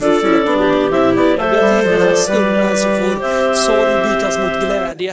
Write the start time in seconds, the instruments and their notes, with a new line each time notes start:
0.00 bassoon D4, viola F4, clarinet A4 D5
0.22 bassoon C#4, viola E4
0.44 bassoon B3, viola D4
0.58 clarinet G4
0.91 bassoon C4, viola E4, clarinet E5
1.15 bassoon B3, clarinet D5
1.37 bassoon A3, viola A4, clarinet C5 E5
1.60 bassoon G3
1.83 bassoon F3, clarinet D5
2.26 bassoon G3, viola G4, clarinet B4
3.18 bassoon C4, clarinet C5 E5